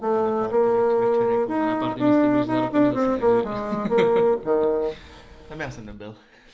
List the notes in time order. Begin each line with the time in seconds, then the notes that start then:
0.00 A3
0.50 A#3
1.47 D#4
1.99 D4
2.46 D#4
2.71 D4
2.94 C4
3.20 A#3
3.43 G#3
3.88 A#3
4.44 D#3